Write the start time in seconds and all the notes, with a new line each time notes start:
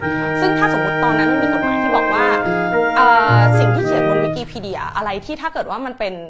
0.00 D#3 D#4 A#4 G5
1.09 D#4
1.38 D4
1.62 C4 C5
1.88 A#3
2.13 G#3 F5
2.43 F3 G#4
2.71 A#3 A#4
3.22 A#2 D4
3.53 G#4
3.77 D#3 A#3 G4 D#5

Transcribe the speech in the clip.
ครับๆซึ่งถ้าสมมุติตอนนั้นมันมีกฎหมายที่บอกว่าอ่าสิ่งที่เขียนบนวิกิพีเดียอะไรที่ถ้าเกิดว่ามันเป็น